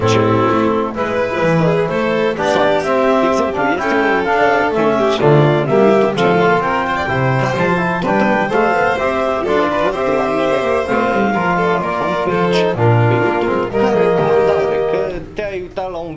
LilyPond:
<<
  \new Staff \with { instrumentName = "clarinet" } { \time 4/4 \tempo 4 = 127 a'2 b'2 | c''4 d''4 e''4. f''8 | g''4 f''4 e''4 d''4 | e''4 f''4 g''2 |
a''4 g''4 f''4 e''4 | d''4 e''2 f''4~ | f''4 d''4 c''4 ais'4~ | ais'4 dis''2. | }
  \new Staff \with { instrumentName = "violin" } { \time 4/4 e'2 b'4. gis'8 | a'4 g'2. | a'2~ a'8 g'8 f'4 | g'4 a'4 ais'8 c''16 d''16 c''4~ |
c''4 b'4 c''2 | a'8 b'8 c''2. | ais'8 a'8 ais'4 a'4 f'4~ | f'4 ais'8 gis'8 g'2 | }
  \new Staff \with { instrumentName = "trombone" } { \time 4/4 c'2 e'2~ | e'4 d'4 c'4. d'8 | e'4 d'4 cis'4 a4 | ais4 c'8 f'4. e'4 |
f'8 e'8 d'4 a'4 g'4 | f'4 g'2 c'4 | f'2~ f'8 dis'8 d'4~ | d'8 c'8 ais2. | }
  \new Staff \with { instrumentName = "double bass" } { \time 4/4 a,4 a4 gis4 e4 | a4 b4 c'2 | cis'4 d'4 a4 d4 | g4 f4 c'4 c4 |
f4 g4 a8 b8 c'4 | d'4 c'4. ais8 a8 g8 | f4 ais4 f4 ais,4 | ais8 gis8 g8 f8 dis2 | }
>>